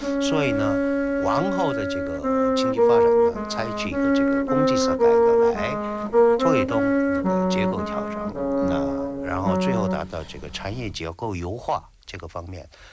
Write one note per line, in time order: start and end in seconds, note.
0.00 2.21 C#4
2.21 2.76 C4
2.76 3.31 A#3
3.34 3.89 G#3
3.89 4.45 C#4
4.46 4.97 C4
4.97 5.53 A#3
5.53 6.09 G#3
6.11 6.37 A#3
6.37 6.65 C4
6.68 7.23 C#4
7.23 7.75 F#3
7.75 8.31 G#3
8.34 9.44 C#3
9.44 9.99 F#3